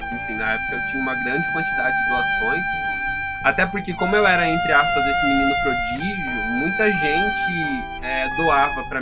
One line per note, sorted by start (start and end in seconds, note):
0.00 3.98 G5
3.98 5.98 F5
5.99 7.99 G5
8.02 9.00 G#5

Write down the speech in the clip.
enfim, na época eu tinha uma grande quantidade de doações. Até porque, como eu era, entre aspas, esse menino prodígio, muita gente é, doava para